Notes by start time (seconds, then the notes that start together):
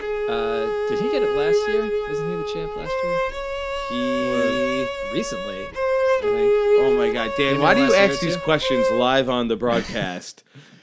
0.00 G#4
2.84 C5
3.32 C#5
5.74 C5
6.21 G#4
7.15 C#5
8.60 C5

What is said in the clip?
Uh, did he get it last year? Wasn't he the champ last year? He. Recently, I think. Oh my God, Dan! Maybe Why do you or ask these questions live on the broadcast?